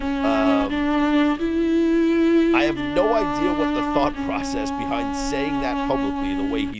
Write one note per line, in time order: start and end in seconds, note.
0.00 0.69 C#4
0.69 1.38 D4
1.39 2.76 E4
2.76 4.13 D4
4.14 6.73 C#4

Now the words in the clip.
um, I have no idea what the thought process behind saying that publicly the way he